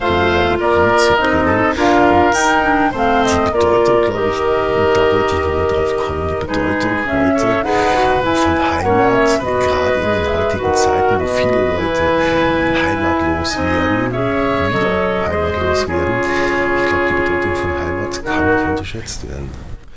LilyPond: <<
  \new Staff \with { instrumentName = "flute" } { \time 4/4 \tempo 4 = 102 f''4 d''4 dis''4 f''4 | g''4 f''8 dis''8 d''4 dis''4~ | dis''2. b'4 | e''4 fis''4 gis''4 fis''8 e''8 |
dis''4. e''8 fis''4 dis''4 | gis''1 | e''4 dis''2 cis''4~ | cis''2. ais'4 | }
  \new Staff \with { instrumentName = "oboe" } { \time 4/4 c''4 ais'4. a'8 ais'4~ | ais'4 c''4 ais'2~ | ais'2. gis'4~ | gis'8 cis''8 b'2 cis''4 |
b'2~ b'8 ais'8 b'4~ | b'2. dis''4 | cis''2 c''4 gis'4~ | gis'2. fis'4 | }
  \new Staff \with { instrumentName = "clarinet" } { \time 4/4 f'2 dis'4 f'4 | dis'8 d'8 c'4 f'4 g'4~ | g'2. dis'4 | cis'8 a'8 gis'8 fis'8 e'4 cis'4 |
fis'4 gis'4 fis'2 | e'2. dis'4 | gis'4 a'4 gis'8 fis'8 f'4~ | f'2. dis'4 | }
  \new Staff \with { instrumentName = "bassoon" } { \time 4/4 a4 ais4 c'4 d'4 | dis'4 a4 ais4 dis4~ | dis2. gis4 | cis'4 dis'4 e'4 ais4 |
b4 gis4 dis4 b,4 | e2 e'4 c'4 | cis'4 fis4 gis4 cis4~ | cis2. dis4 | }
>>